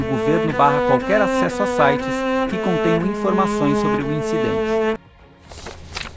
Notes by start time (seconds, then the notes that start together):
0.00 A3
0.51 B3
1.00 C4
1.49 B3
2.00 C4
2.50 A3
3.00 G#3
4.01 A3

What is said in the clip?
o governo barra qualquer acesso a sites que contenham informações sobre o incidente.